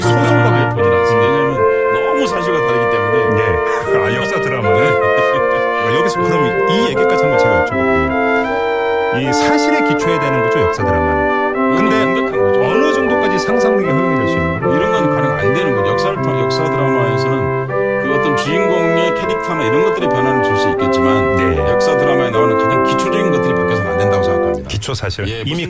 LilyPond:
<<
  \new Staff \with { instrumentName = "trumpet" } { \time 4/4 \tempo 4 = 78 ais'4 d''4 c''4 d''4~ | d''4 dis''4 f''8 dis''8 d''4 | c''4 f''4 e''8 f''8 g''4 | f''4 c''4 d''4 e''4 |
d''2 e''4 d''4~ | d''4 c''2 d''4 | e''4 c''4 d''4 e''4 | d''4 c''4 d''2 | }
  \new Staff \with { instrumentName = "horn" } { \time 4/4 f'4 ais'4 c''4 ais'4~ | ais'2 c''4. ais'8 | a'8 ais'8 c''4 g'8 a'8 ais'4 | a'2 g'2~ |
g'2. c''4 | b'4 g'2 b'8 a'8 | b'4 a'4 g'2~ | g'8 f'8 e'4 a'4 g'8 f'8 | }
  \new Staff \with { instrumentName = "trombone" } { \time 4/4 d'4 f'2.~ | f'4 g'4 f'2~ | f'4 c'8 d'8 e'2 | d'4 e'4 d'4 c'4 |
b8 c'8 d'8 b8 c'4 a'4 | g'8 f'8 e'2 g'8 f'8 | e'2 d'4 c'4 | b4 c'2 b4 | }
  \new Staff \with { instrumentName = "tuba" } { \time 4/4 ais,4 ais4 a4 ais4 | a4 g4 a4 ais4 | f8 g8 a8 ais8 c'4 cis'4 | d'4 a4 b4 c'4 |
g8 a8 b8 g8 c'8 e8 f8 d8 | g4 c2 g4 | gis4 a4 b4 c'4 | g4 a8 g8 f4 g4 | }
>>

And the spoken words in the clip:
소송과 드라마는 아예 뭐- 보질 음, 않습니다. 왜냐하면 너무 사실과 다르기 때문에 예. 아, 역사 드라마는. 네. 그러니까 여기서 그러면 이 얘기까지 한번 제가 여쭤볼게요. 이 사실에 기초해야 되는 거죠, 역사 드라마는. 근데 명백한 거죠. 어느 정도까지 상상력이 허용이 될수 있는 겁니까? 이런 건 가령 안 되는 거죠. 역사를 통- 역사 드라마에서는 그 어떤 주인공의 캐릭터나 이런 것들의 변화를 줄수 있겠지만 네. 역사 드라마에 나오는 가장 기초적인 것들이 바뀌어서는 안 된다고 생각합니다. 기초 사실. 예, 이미